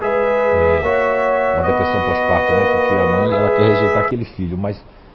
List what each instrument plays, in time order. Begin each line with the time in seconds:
0.00 tuba G#3, trombone G#4, horn B4, trumpet E5
0.81 tuba A#3, trombone F#4, horn C#5
1.62 tuba B3, horn B4, trumpet D#5
2.47 tuba A#3
3.28 tuba G#3, trombone G#4, trumpet E5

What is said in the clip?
é, uma depressão pós-parto, né? Porque a mãe ela quer rejeitar aquele filho, mas